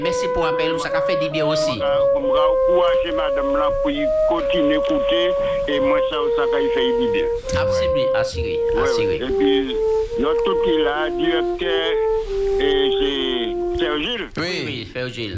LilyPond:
\new Staff \with { instrumentName = "horn" } { \time 4/4 \tempo 4 = 137 b'2 cis''4 dis''4 | cis''4 c''2 cis''4~ | cis''4 dis''4 cis''2~ | cis''4 c''4 ais'2~ |
ais'4 c''2 ais'4~ | ais'4 g'4 a'4 ais'4~ | ais'4 f'4. g'8 a'4 | g'2 f'2 | }